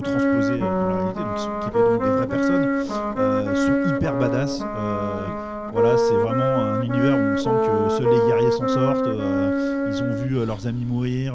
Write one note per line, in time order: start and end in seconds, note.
0.00 0.57 C#4
0.59 1.14 F#3
1.14 1.71 G#3
1.72 1.98 A#3
1.98 2.27 C4
2.28 2.85 C#4
2.88 3.14 G#3
3.14 3.43 C4
3.44 4.01 C#4
4.01 4.58 C#3
4.58 5.73 G#3
5.74 6.28 A#3
6.28 6.85 C4
6.88 7.43 C#4
7.43 8.01 A3
8.02 8.59 A#3
8.59 9.16 C4
9.16 10.30 C#4